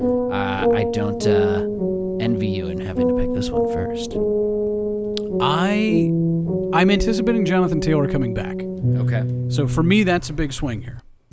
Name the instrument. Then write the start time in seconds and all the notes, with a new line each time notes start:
tuba
0.00 B3
0.61 A#3
1.19 G#3
1.78 F#3
2.95 B3
3.51 A#3
4.13 G#3
5.29 F#3
5.88 E3
6.47 F#3
8.82 B2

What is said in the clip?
uh, I don't uh, envy you in having to pick this one first. I I'm anticipating Jonathan Taylor coming back. Okay. So for me, that's a big swing here.